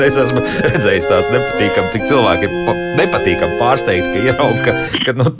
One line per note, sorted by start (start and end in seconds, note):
0.00 0.50 C4
0.00 0.49 G#4
0.00 1.00 G#5
0.06 0.54 D#4
0.53 0.98 G#3
0.53 1.50 G#4
0.53 0.99 C5
0.98 1.47 C#4
0.98 1.96 C#5
0.98 1.98 F5
1.50 1.73 C4
1.50 1.97 A#4
1.73 1.97 A#3
1.97 2.47 C4
1.97 2.46 E4
1.97 4.67 C5
1.97 2.45 G5
2.45 3.17 F3
2.45 4.41 F4
2.45 3.92 G#5
3.17 3.41 G3
3.44 3.68 G#3
3.68 3.92 A#3
3.92 4.37 C4
3.92 4.15 G5
4.15 4.40 F5
4.37 4.85 C3
4.37 4.88 E4
4.37 4.88 G5
4.67 4.88 A#4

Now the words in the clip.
Es esmu redzējis tās nepatīkami, cik cilvēki ir nepatīkami pārsteigti, ka ierauga, ka, ka nu,